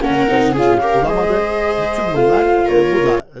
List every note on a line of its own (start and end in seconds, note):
0.00 0.27 A#3
0.00 0.27 C#4
0.00 0.51 A#4
0.00 0.54 F#5
0.27 0.55 C4
0.27 0.54 D#4
0.51 1.04 C#4
0.51 0.80 F4
0.51 0.78 G#4
0.57 1.08 F5
0.80 1.07 G4
0.80 1.05 A#4
1.04 2.11 G#3
1.04 2.15 G#4
1.04 2.65 C5
1.04 2.15 D#5
2.14 2.67 A3
2.14 3.20 F4
2.14 2.68 F5
2.65 3.20 A#3
2.65 3.18 A#4
2.65 3.20 C#5